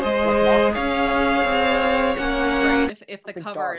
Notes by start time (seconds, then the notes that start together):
0.00 G#3 G#4 C5 D#5
0.73 C#4 C#5 F5
1.44 C4
2.16 A#3 C#4 F#5